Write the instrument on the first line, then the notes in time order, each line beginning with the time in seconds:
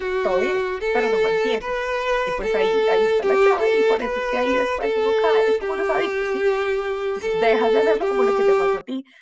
violin
0.00 F#4
0.80 A4
1.60 B4
2.43 A4
3.22 G4
3.59 A4
4.00 B4
4.80 A4
5.60 G4
7.21 A4
8.00 G4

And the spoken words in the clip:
todo bien, pero no mantienes. Y pues ahí, ahí está la clave y por eso es que ahí después uno cae, es como los adictos, ¿sí? Entonces dejas de hacerlo como lo que te pasó a ti,